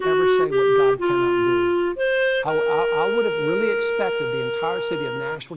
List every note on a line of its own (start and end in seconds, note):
0.00 0.47 F#4
0.48 0.97 G4
0.98 1.95 F4
1.95 2.45 C5
2.46 5.39 A#4